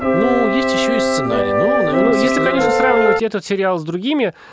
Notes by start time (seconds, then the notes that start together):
0.00 C4 G4 C5 E5
1.27 B3 D5
1.90 C4 C5 E5
2.56 B3 A4 F5
2.88 A3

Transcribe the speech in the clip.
Ну, есть еще и сценарий. Ну, наверное, Ну, если, сценарием- конечно, сравнивать этот сериал с другими